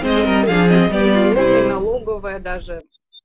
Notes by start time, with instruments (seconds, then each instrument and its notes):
0.00 cello G#3, viola C4, violin C5 D#5
0.23 cello G3, violin A#4
0.46 cello F3, viola D4, violin G#4 F5
0.68 viola C4, violin D#5
0.88 cello G3, viola B3, violin G4 D5
1.13 violin F4
1.34 cello C3, viola G3, violin E4 C5